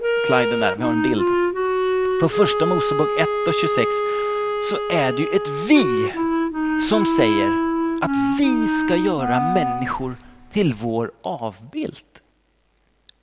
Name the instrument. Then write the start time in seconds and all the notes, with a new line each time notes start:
clarinet
0.00 A#4
0.78 D#4
1.16 F4
1.52 F#4
2.29 G#4
5.71 F#4
6.13 E4
6.50 D#4
6.88 E4
8.02 C#4
8.39 D#4
9.15 B3